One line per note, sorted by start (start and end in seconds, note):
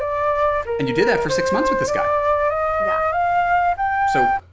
0.00 0.62 D5
0.65 1.28 A#4
1.28 1.87 C5
1.87 2.49 D5
2.49 3.12 D#5
3.12 3.74 F5
3.77 4.39 G5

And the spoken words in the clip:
And you did that for six months with this guy. Yeah. So